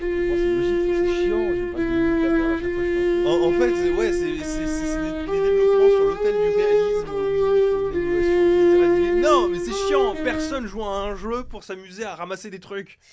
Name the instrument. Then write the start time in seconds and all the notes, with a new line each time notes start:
viola
0.00 F4
1.76 E4
2.61 F4
4.39 D#4
5.27 G4
6.15 G#4
7.06 G4
7.93 F4
9.69 G4
10.13 D#4